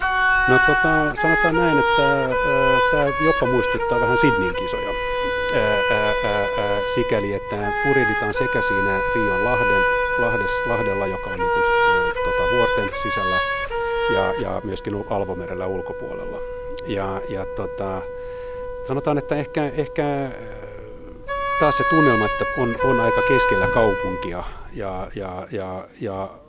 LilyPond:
\new Staff \with { instrumentName = "oboe" } { \time 4/4 \tempo 4 = 79 fis'4. gis'8 ais'4 b'4 | cis''8 b'8 ais'4 b'2~ | b'2 gis'4 b'4~ | b'2. ais'4 |
b'4 cis''4 ais'4 b'4~ | b'1~ | b'1 | cis''2 b'2 | }